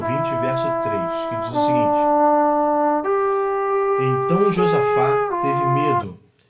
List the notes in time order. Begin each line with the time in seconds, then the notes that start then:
0.00 E4
1.52 D4
3.03 G4
4.57 G#4
5.30 F4